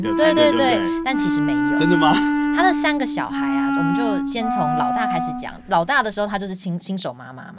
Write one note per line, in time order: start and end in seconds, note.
0.00 1.06 E4
1.06 3.27 D4
3.27 4.36 C#4
4.36 5.46 B3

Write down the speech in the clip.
对对对，对对对，但其实没有。真的吗？他的三个小孩啊，我们就先从老大开始讲。老大的时候，他就是新新手妈妈嘛。